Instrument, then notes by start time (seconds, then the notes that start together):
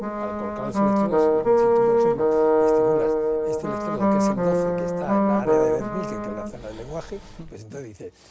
bassoon
0.00 G#3
0.73 G3
1.09 D#3
1.43 A#3
2.17 D#3
3.62 G#3
3.98 G3
4.35 F3
5.06 G3
5.44 D#3
5.79 G#3